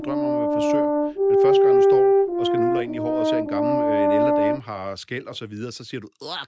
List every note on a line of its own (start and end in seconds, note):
0.00 1.15 D4
1.15 2.27 G4
2.27 2.84 F4
2.86 3.44 D#4
3.44 4.59 D4